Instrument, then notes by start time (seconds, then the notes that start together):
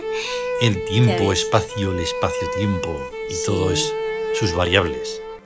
violin
0.00 A4
0.24 B4
0.73 A4
1.68 B4
3.10 A4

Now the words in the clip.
El tiempo, espacio, el espacio-tiempo y todo es sus variables